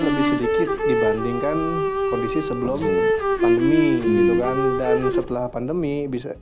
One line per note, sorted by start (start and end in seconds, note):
0.00 0.40 D4
0.42 0.67 A4
0.67 0.77 G4
0.78 1.16 A4
1.16 2.77 G4
2.81 3.20 A4
3.20 3.39 G4
3.39 3.59 F4
3.59 3.99 E4
4.02 4.42 F4
4.43 4.83 G4
4.84 5.02 A4
5.02 5.12 G4
5.12 5.22 F4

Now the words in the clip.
lebih sedikit dibandingkan kondisi sebelum Kondisi. pandemi Hmm. gitu kan dan setelah pandemi bisa